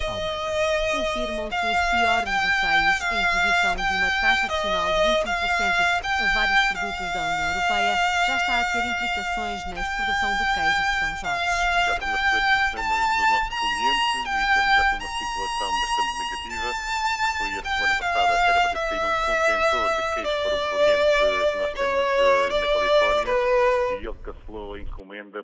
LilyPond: \new Staff \with { instrumentName = "violin" } { \time 4/4 \tempo 4 = 80 dis''2 f''4 g''4 | f''4 g''4 dis''4 f''4 | g''4 f''2.~ | f''4 g''2 f''4 |
g''4 a''4 ais''4 g''4 | ais''2 a''4. g''8 | f''4 e''2 d''4~ | d''4 cis''4 d''4 b'4 | }